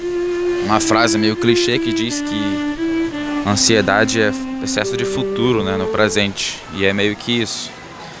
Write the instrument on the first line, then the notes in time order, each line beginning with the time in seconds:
viola
0.00 F4
0.67 E4
1.35 F4
1.73 E4
2.08 D4
2.77 E4
3.11 D4
3.47 C4
4.81 G3
5.52 A3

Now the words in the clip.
uma frase meio clichê que diz que ansiedade é excesso de futuro né, no presente. E é meio que isso.